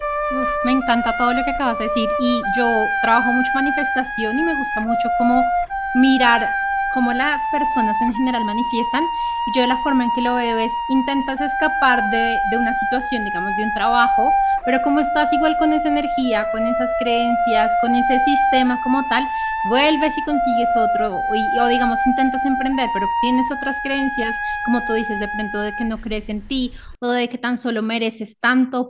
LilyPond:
\new Staff \with { instrumentName = "flute" } { \time 4/4 \tempo 4 = 74 d''4 f''4 d''4 g''4~ | g''4 gis''4 f''4 g''4~ | g''4 a''4 ais''2~ | ais''2 g''2 |
gis''4 g''4 f''2 | e''4 f''4 g''4 a''4~ | a''4 f''4 g''2 | ais''4 gis''2. | }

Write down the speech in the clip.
Uf, me encanta todo lo que acabas de decir y yo trabajo mucho manifestación y me gusta mucho como mirar cómo las personas en general manifiestan y yo la forma en que lo veo es intentas escapar de, de, una situación, digamos, de un trabajo, pero como estás igual con esa energía, con esas creencias, con ese sistema como tal, vuelves y consigues otro o digamos intentas emprender, pero tienes otras creencias, como tú dices, de pronto de que no crees en ti o de que tan solo mereces tanto